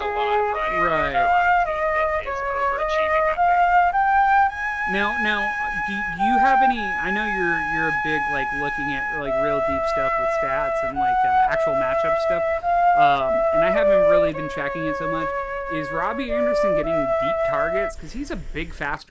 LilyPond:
\new Staff \with { instrumentName = "flute" } { \time 4/4 \tempo 4 = 107 gis'4 dis''4 f''4 dis''4 | cis''4 dis''4 f''4 g''4 | gis''2. g''4 | gis''1~ |
gis''8 e''2. fis''8~ | fis''8 e''2 f''4 e''8~ | e''8 d''4 cis''2~ cis''8~ | cis''4 d''4 e''2 | }